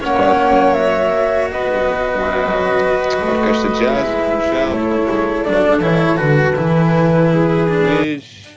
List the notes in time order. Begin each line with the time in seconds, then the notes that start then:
0.00 A#3 C#4 C#5 F#5
0.73 F#4 E5
1.50 B3 B4 D#5
2.45 F#3
3.21 A3
3.93 G#3 E4 E5
4.70 A3 A4 C#5
5.10 G#3
5.43 F#3 D4 D5
5.81 E3 E4 C#5
6.16 D3 F#4 B4
6.55 E3 E4
7.32 G#4
7.68 D4